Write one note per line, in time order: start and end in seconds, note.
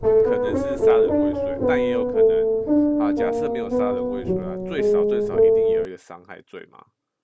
0.02 0.25 A3
0.25 0.51 B3
0.52 0.79 C#4
0.80 1.06 A3
1.08 1.32 D4
1.32 1.59 C#4
1.60 2.13 B3
2.13 2.66 A3
2.66 3.17 D4
3.17 3.70 A#3
3.70 4.23 B3
4.26 4.77 F#3
4.77 5.30 G#3
5.33 5.85 A3